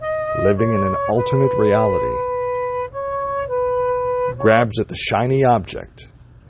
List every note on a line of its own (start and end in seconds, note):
0.00 0.55 D#5
0.55 1.13 C#5
1.15 2.89 B4
2.90 3.47 C#5
3.47 4.34 B4
4.36 4.65 C#5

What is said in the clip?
living in an alternate reality, grabs at the shiny object